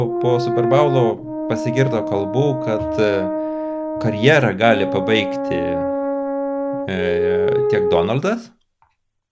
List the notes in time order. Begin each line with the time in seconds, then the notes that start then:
0.00 F4
1.16 D#4
4.59 C#4
6.93 G#4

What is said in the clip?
po Super Bowlo pasigirdo kalbų, kad e, karjerą gali pabaigti e, tiek Donaldas,